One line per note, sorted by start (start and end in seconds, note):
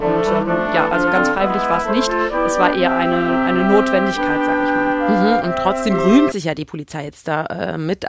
0.00 0.22 D3
0.00 0.25 F3
0.00 0.45 A3
0.00 0.46 D4
0.24 0.44 E3
0.24 0.46 G3
0.44 0.67 F3
0.44 0.91 A3
0.44 0.91 D4
0.44 1.38 A4
0.71 0.94 E3
0.91 1.14 F3
0.91 1.11 D4
0.91 1.37 F4
1.11 1.36 D3
1.11 1.34 C4
1.36 1.82 G#3
1.36 1.84 B3
1.36 2.07 E4
1.36 1.85 B4
1.82 2.29 A3
1.82 2.06 A3
1.82 2.29 C5
2.06 2.29 F4
2.06 2.31 A4
2.29 2.76 B3
2.29 2.54 E4
2.29 5.88 G4
2.29 2.75 D5
2.55 2.75 D4
2.75 4.13 C4
2.75 3.23 C4
2.75 4.14 E5
3.26 3.67 C3
3.67 4.13 C4
4.14 5.42 B3
4.14 5.42 D4
4.14 4.95 G5
4.99 5.42 F5
5.42 6.32 C4
5.42 5.87 C4
5.42 6.32 E5
5.87 6.32 G4
5.87 6.32 C5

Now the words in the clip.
Und ähm, ja, also ganz ganz freiwillig war es nicht. Es war eher eine, eine Notwendigkeit, sage ich mal. Mhm, und trotzdem rühmt sich ja die Polizei jetzt da äh, mit.